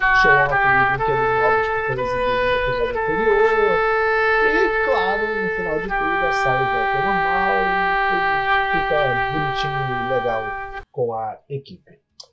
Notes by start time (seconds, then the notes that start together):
0.00 F#4
0.50 G4
0.98 A4
1.96 B4
2.94 A4
5.88 G4